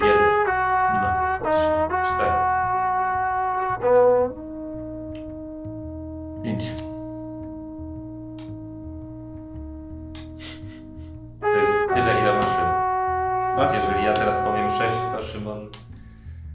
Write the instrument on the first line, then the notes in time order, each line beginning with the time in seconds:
trombone
0.00 G#4
0.45 F#4
1.44 D#4
1.89 F#4
3.82 B3
4.29 D#4
11.42 G#4
11.88 F#4